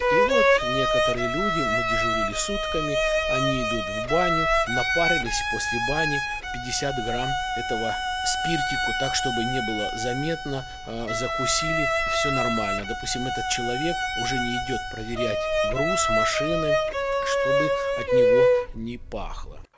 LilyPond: \new Staff \with { instrumentName = "violin" } { \time 4/4 \tempo 4 = 103 b'8 cis''8 dis''4 e''2 | dis''2. e''4 | fis''4 gis''2 fis''4~ | fis''1~ |
fis''2. e''4~ | e''2 fis''2~ | fis''2 dis''4 e''4 | dis''4 cis''2 b'4 | }